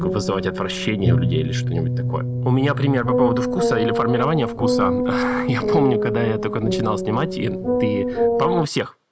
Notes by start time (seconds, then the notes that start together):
0.00 F#3
1.04 B2
3.06 B3
3.56 A#3
4.59 B3
5.60 G#3
6.65 F#3
7.64 B3
8.15 A#3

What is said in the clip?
вызывать отвращение у людей или что-нибудь такое. У меня пример по поводу вкуса или формирования вкуса. Я помню, когда я только начинал снимать, и ты, по-моему, у всех